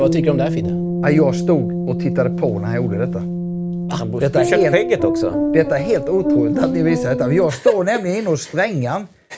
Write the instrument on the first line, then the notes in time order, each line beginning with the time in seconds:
tuba
0.00 E3
0.62 F3
4.36 F4
4.99 E4
5.31 D4
5.63 C#4
6.23 D4
6.54 C4
6.85 B3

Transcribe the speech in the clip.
Vad tycker du om det här Fidde? Ja, Jag stod och tittade på när han gjorde detta. Han borde Detta är helt- skägget också. Detta är helt otroligt att ni visar detta. Jag står nämligen inne hos Strängan